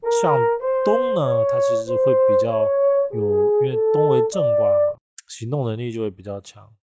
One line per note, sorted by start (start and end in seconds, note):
0.03 0.59 A#4
0.59 1.21 C5
1.22 1.84 C#5
1.86 2.46 C5
2.46 3.08 C#5
3.10 3.69 G#4
3.69 4.31 A4
4.32 4.94 D5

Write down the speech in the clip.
向东呢，它其实会比较有，因为东为正卦嘛，行动能力就会比较强，